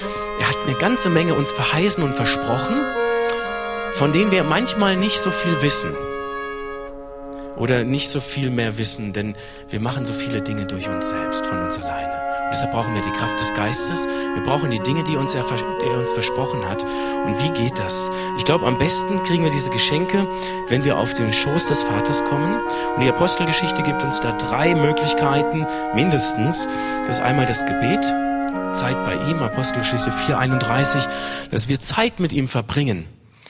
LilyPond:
<<
  \new Staff \with { instrumentName = "flute" } { \time 4/4 \tempo 4 = 61 dis''2 f''2 | dis''2 f''2~ | f''2. dis''4 | f''4 gis''2 ais''4~ |
ais''4 gis''4 ais''2~ | ais''4 gis''2 fis''4~ | fis''4 f''4 fis''4 gis''8 fis''8 | f''4 dis''2 cis''4 | }
  \new Staff \with { instrumentName = "oboe" } { \time 4/4 c''2 cis''2~ | cis''4 c''4 cis''4 gis'4~ | gis'1~ | gis'4 c''4 cis''2~ |
cis''1~ | cis''4.~ cis''16 b'16 ais'2~ | ais'2. gis'4~ | gis'4 ais'4 gis'8 fis'8 f'4 | }
  \new Staff \with { instrumentName = "clarinet" } { \time 4/4 gis'2. ais'4~ | ais'4 gis'2 cis'4~ | cis'2. dis'4 | cis'4 dis'4 f'4 fis'4~ |
fis'4 f'4 fis'2~ | fis'4. f'2~ f'8 | dis'4 d'4 dis'2 | cis'2 c'4 gis4 | }
  \new Staff \with { instrumentName = "bassoon" } { \time 4/4 gis2 cis'8 c'8 ais8 gis8 | fis4 gis4 cis2~ | cis2 cis'4 c'4 | cis'4 gis4 cis'4 fis8 gis8 |
ais8 b8 cis'4 fis2~ | fis4 cis'4 d'4 dis'4 | fis8 gis8 ais4 dis'4 c'4 | cis'4 fis4 gis4 cis4 | }
>>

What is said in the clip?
Er hat eine ganze Menge uns verheißen und versprochen, von denen wir manchmal nicht so viel wissen oder nicht so viel mehr wissen, denn wir machen so viele Dinge durch uns selbst, von uns alleine. Und deshalb brauchen wir die Kraft des Geistes. Wir brauchen die Dinge, die uns er, er uns versprochen hat. Und wie geht das? Ich glaube, am besten kriegen wir diese Geschenke, wenn wir auf den Schoß des Vaters kommen. Und die Apostelgeschichte gibt uns da drei Möglichkeiten, mindestens. Das ist einmal das Gebet, Zeit bei ihm, Apostelgeschichte 4,31, dass wir Zeit mit ihm verbringen